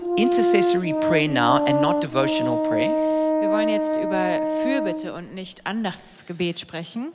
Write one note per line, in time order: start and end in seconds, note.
0.00 0.82 F4
0.82 1.24 D#4
1.26 2.09 D4
2.09 5.13 D#4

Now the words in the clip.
intercessory prayer now and not devotional prayer. Wir wollen jetzt über Fürbitte und nicht Andachtsgebet sprechen.